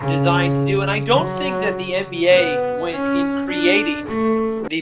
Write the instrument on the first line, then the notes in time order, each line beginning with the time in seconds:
double bass
0.01 C#3
1.15 F#3
2.34 B3
2.92 C#4
3.48 D4
4.08 A3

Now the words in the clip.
designed to do, and I don't think that the NBA, when in creating the